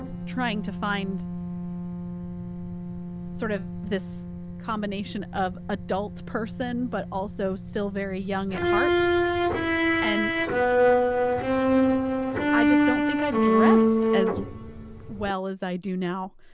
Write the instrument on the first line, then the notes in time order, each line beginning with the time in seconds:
double bass
0.00 F3
8.55 F4
9.54 E4
10.49 B3
11.41 C4
12.38 D4
13.32 A3